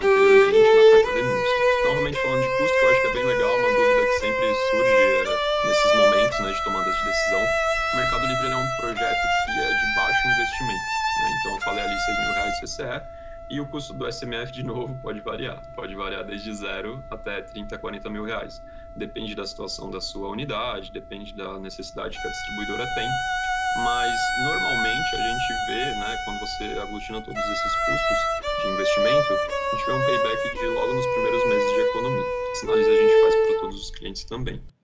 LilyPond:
\new Staff \with { instrumentName = "violin" } { \time 4/4 \tempo 4 = 57 g'8 a'8 b'4 c''4 b'4 | c''4 d''4 e''2~ | e''8 f''8 g''4 a''4 f''4 | e''1~ |
e''1~ | e''4 fis''2.~ | fis''2 e''4 d''4 | cis''4 b'2 a'4 | }